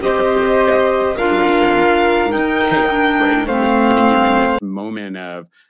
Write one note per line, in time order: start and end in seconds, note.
0.00 1.15 C4
0.00 1.15 G4
0.00 1.16 C5
0.00 1.17 D#5
1.16 2.31 D4
1.16 2.30 F4
1.16 3.46 A#4
1.16 2.31 F5
2.30 2.87 D#4
2.30 3.46 D#4
2.30 3.47 G5
2.89 3.46 D4
3.46 4.59 A3
3.46 4.59 C4
3.46 4.59 C5
3.46 4.59 F5